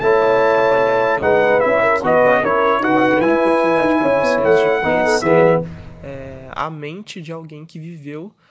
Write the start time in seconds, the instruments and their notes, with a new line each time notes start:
0.00 tuba A3, trombone E4, horn C#5, trumpet A5
1.20 tuba G#3, trombone D#4, horn B4, trumpet F#5
1.60 tuba C#4, trombone E4, trumpet E5
1.82 horn A#4
2.00 tuba B3, trombone F#4, horn B4, trumpet D#5
2.41 tuba C#4, trombone E4, horn A#4, trumpet C#5
2.79 tuba D#4, trombone F#4, horn B4, trumpet F#5
3.20 tuba E4, trombone E4, trumpet G#5
3.80 tuba D#4
4.00 tuba C#4, horn C#5
4.21 tuba B3
4.43 tuba A3, trumpet F#5
4.82 tuba B3, trombone D#4, horn B4
5.04 horn A4
5.21 tuba E3, trombone B3, horn G#4, trumpet E5